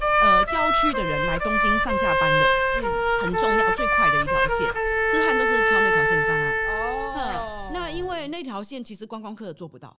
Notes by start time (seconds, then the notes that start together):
0.00 D5
0.46 E5
0.93 C5
1.39 D5
1.87 C5
2.82 A#4
3.32 A4
3.77 D5
4.26 C5
4.48 A#4
4.74 A4